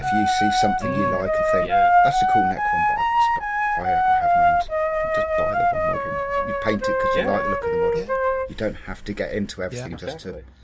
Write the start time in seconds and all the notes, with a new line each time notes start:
0.00 F#5
0.80 C#5
1.24 D#5
1.68 F5
2.10 F#5
2.56 G#5
2.96 A#5
3.39 G#5
3.82 F#5
4.21 F5
4.68 D#5
5.53 F5
5.73 D#5
5.93 C#5
6.80 C5
7.24 C#5
7.61 A#4
8.07 C5